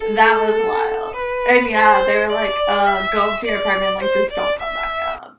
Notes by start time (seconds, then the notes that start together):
0.00 A4
1.13 B4
1.70 C5
2.29 D5
2.85 E5
3.45 D5
4.00 C5
4.30 D5
4.59 E5